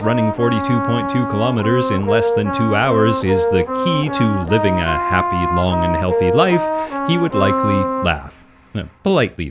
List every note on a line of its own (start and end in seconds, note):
0.00 0.36 D#4
0.36 1.58 C#4
1.61 2.01 C4
2.05 2.43 A#3
2.43 2.83 C#4
2.84 3.24 C4
3.24 3.65 A#3
3.65 4.05 C4
4.06 4.47 C#4
4.47 4.85 D#4
4.85 5.66 F4
5.70 6.06 D#4
6.06 6.47 A#3
6.50 6.89 D#4
6.89 7.29 C#4
7.30 8.11 C4